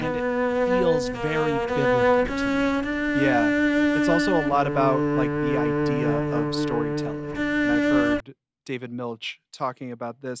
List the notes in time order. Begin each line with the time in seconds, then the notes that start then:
0.01 B3
1.14 A#3
1.68 B3
2.28 C#4
2.83 D4
4.52 D3
7.35 D4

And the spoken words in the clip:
And it feels very biblical to me. Yeah. It's also a lot about like the idea of storytelling. And I've heard David Milch talking about this.